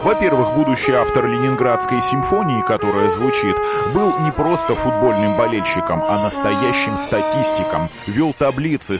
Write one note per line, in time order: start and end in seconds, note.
0.00 0.79 D#4
0.83 1.59 G#4
1.59 2.77 F#4
2.78 2.96 G#4
2.96 3.16 A4
3.19 3.94 G#4
3.94 4.33 F#4
4.34 4.74 E4
4.75 5.54 D#4
5.54 5.93 E4
5.93 6.32 D#4
6.32 7.11 C#4
7.11 7.90 D#4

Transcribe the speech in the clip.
Во-первых, будущий автор Ленинградской симфонии, которая звучит, был не просто футбольным болельщиком, а настоящим статистиком. Вел таблицы